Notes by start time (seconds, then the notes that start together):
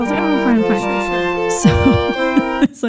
0.00 G3 D4 A#4 G5
0.30 E4
0.54 F3 F4 A4 A5
0.80 G3 A#4
1.07 F3 C5
1.35 A4
1.61 A#3 D5 G5
2.13 C4 E4 C5
2.38 A#4